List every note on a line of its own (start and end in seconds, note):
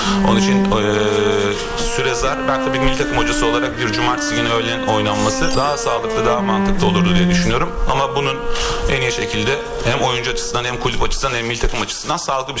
0.03 0.75 G3
0.75 1.50 A3
1.50 2.25 A#3
2.27 2.98 C4
2.98 3.73 D4
3.75 4.12 D#4
4.15 4.50 D4
4.50 5.62 C4
5.66 6.02 A#3
6.02 6.37 A3
6.37 6.75 G3
6.76 7.50 F3
7.50 10.85 A#3